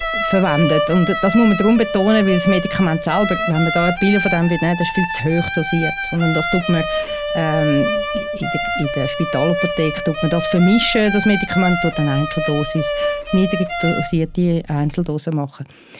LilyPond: \new Staff \with { instrumentName = "violin" } { \time 4/4 \tempo 4 = 136 e''4 d''4 e''2 | d''2. e''4 | f''4 g''4 a''2 | g''2 f''4 dis''4 |
d''2. f''4 | d''2. dis''4 | f''4 g''4 f''4 dis''4~ | dis''4 d''4 dis''4 f''4 | }